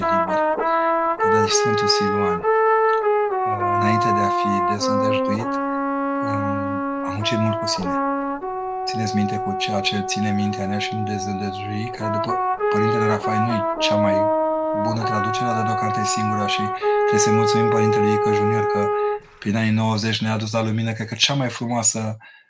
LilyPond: \new Staff \with { instrumentName = "trombone" } { \time 4/4 \tempo 4 = 100 e'8 dis'8 e'4 a'8 gis'4. | a'4 gis'8 fis'8 f'2 | c'4 cis'2. | e'4 cis'4 fis'2~ |
fis'1 | e'8 fis'8 gis'4 fis'8 e'8 dis'4~ | dis'4 fis'2. | gis'1 | }